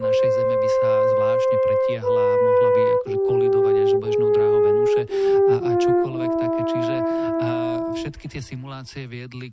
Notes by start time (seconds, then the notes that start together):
0.00 C5
2.02 B4
3.06 G4
4.02 G#4
5.08 G4
5.59 F4
6.08 E4